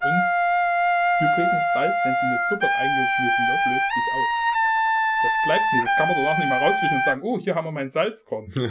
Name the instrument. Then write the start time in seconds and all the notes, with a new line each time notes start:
trumpet
0.00 F5
2.60 G5
3.90 A#5
4.53 A5
5.85 G5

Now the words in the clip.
Und übrigens, Salz, wenn es in die Suppe reingeschmissen wird, löst sich auf. Das bleibt nicht. Das kann man danach nicht mal rausfischen und sagen, oh, hier haben wir mein Salzkorn.